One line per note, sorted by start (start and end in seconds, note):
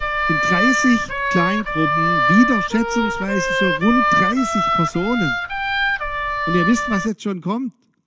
0.00 1.08 D5
1.08 1.63 C#5
1.65 2.70 D5
2.70 3.25 A#4
3.27 3.80 C5
3.80 4.34 D5
4.35 4.90 E5
4.93 5.48 F5
5.49 5.99 G5
5.99 7.08 D5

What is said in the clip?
in 30 Kleingruppen, wieder schätzungsweise so rund 30 Personen. Und ihr wisst, was jetzt schon kommt.